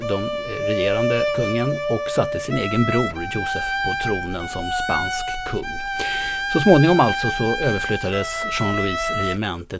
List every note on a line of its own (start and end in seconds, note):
0.00 2.49 D5
2.49 3.12 E5
3.15 4.38 G5
4.38 5.62 F#5
5.62 8.12 G5
8.12 9.37 E5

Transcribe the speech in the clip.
de eh, regerande kungen och satte sin egen bror Josef på tronen som spansk kung. Så småningom alltså så överflyttades Jean-Louis regemente